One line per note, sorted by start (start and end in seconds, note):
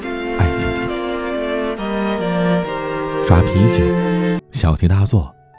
0.00 0.90 A3
0.00 1.76 C4
0.00 1.77 F4
0.00 0.88 F5
0.88 1.34 A#3
0.88 1.76 D5
1.34 1.77 A3
1.76 2.19 G3
1.76 2.64 A#3
1.76 3.53 A#4
1.76 2.20 D#5
2.19 2.63 F3
2.19 2.64 D5
2.64 3.52 D#3
2.64 3.51 G4
2.64 4.39 C5
3.51 4.39 F3
3.51 3.95 F4
3.51 4.39 A4
3.97 4.39 D#4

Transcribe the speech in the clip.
爱情里呢？耍脾气，小题大做。